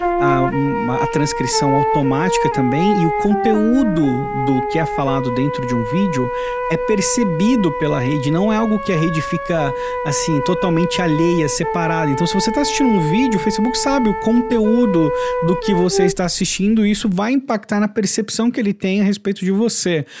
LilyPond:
\new Staff \with { instrumentName = "flute" } { \time 4/4 \tempo 4 = 119 f'4 ais'2 a'4 | ais'4 gis'4. g'8 dis'4 | gis'2 b'2~ | b'1~ |
b'4 cis''2 b'4~ | b'2. a'4~ | a'1~ | a'4 b'2 a'8 g'8 | }